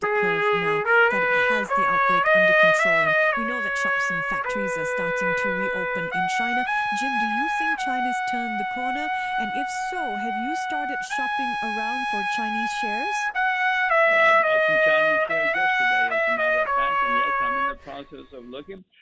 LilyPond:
\new Staff \with { instrumentName = "trumpet" } { \time 4/4 \tempo 4 = 108 gis'4. ais'8 b'4 cis''4 | dis''4 e''8 dis''8 cis''2 | b'2. fis''4 | gis''2 fis''2~ |
fis''1 | gis''1 | fis''4 e''4 dis''4. e''8 | fis''4 e''8 dis''8 cis''2 | }